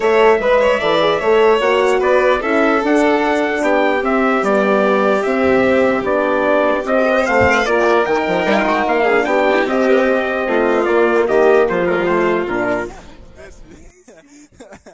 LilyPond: <<
  \new Staff \with { instrumentName = "trumpet" } { \time 4/4 \tempo 4 = 149 e''1 | fis''4 d''4 e''4 fis''4~ | fis''4 g''4 e''4 d''4~ | d''4 e''2 d''4~ |
d''4 dis''4 f''4 d''4 | g''2 f''4 g''4 | dis''2. d''4 | dis''4 c''8 ais'8 c''4 ais'4 | }
  \new Staff \with { instrumentName = "violin" } { \time 4/4 cis''4 b'8 cis''8 d''4 cis''4~ | cis''4 b'4 a'2~ | a'4 g'2.~ | g'1~ |
g'2 c''4 ais'4~ | ais'2~ ais'8 gis'8 g'4~ | g'2 f'2 | g'4 f'2. | }
  \new Staff \with { instrumentName = "horn" } { \time 4/4 a'4 b'4 a'8 gis'8 a'4 | fis'2 e'4 d'4~ | d'2 c'4 b4~ | b4 c'2 d'4~ |
d'4 c'2 f'4 | dis'2~ dis'8 d'4. | c'2. ais4~ | ais4. a16 g16 a4 d'4 | }
  \new Staff \with { instrumentName = "bassoon" } { \time 4/4 a4 gis4 e4 a4 | ais4 b4 cis'4 d'4~ | d'4 b4 c'4 g4~ | g4 c'2 b4~ |
b4 c'4 a4 ais4 | dis8 f8 g8 gis8 ais4 b4 | c'2 a4 ais4 | dis4 f2 ais,4 | }
>>